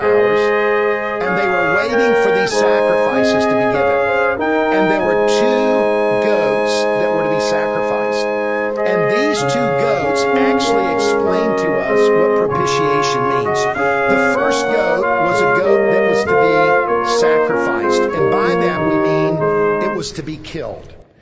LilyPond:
<<
  \new Staff \with { instrumentName = "trumpet" } { \time 4/4 \tempo 4 = 96 dis''2 f''4 g''4 | gis''2 f''4 g''4 | gis''1~ | gis''2 dis''4 f''4~ |
f''2 dis''2 | cis''4. dis''8 f''4 fis''4 | f''4 dis''4 f''4 cis''8 c''8 | ais'8 c''8 cis''2 c''4 | }
  \new Staff \with { instrumentName = "horn" } { \time 4/4 c''2 cis''2 | c''4 dis''4 cis''8 c''8 ais'4 | c''1~ | c''2. cis''4 |
gis'4 ais'2 gis'4~ | gis'2 cis''2~ | cis''2 c''4 ais'4 | f'4 dis'8 f'8 g'4 gis'4 | }
  \new Staff \with { instrumentName = "trombone" } { \time 4/4 gis'2. ais'4 | dis'4 gis'2 dis'4~ | dis'1~ | dis'2 gis'2 |
cis'2. c'4 | f'4. fis'8 gis'4 cis'8 dis'8 | f'4 ais4 f'4. dis'8 | cis'8 c'8 ais4 dis'2 | }
  \new Staff \with { instrumentName = "tuba" } { \time 4/4 gis2 cis'4 ais4 | gis4 c'4 cis'4 dis'4 | gis1~ | gis2. cis4 |
cis'8 c'8 ais8 gis8 fis4 gis4 | cis2 cis'8 c'8 ais4~ | ais8 gis8 g4 a4 ais4~ | ais8 gis8 g8 f8 dis4 gis4 | }
>>